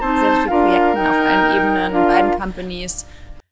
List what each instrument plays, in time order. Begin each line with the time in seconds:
0.00 bassoon C4, clarinet D#4, oboe C5, flute A5
0.47 bassoon D4, clarinet F4, oboe A#4, flute F5
0.95 clarinet D#4, bassoon D#4, flute G5
1.91 bassoon D4, clarinet F4, flute F5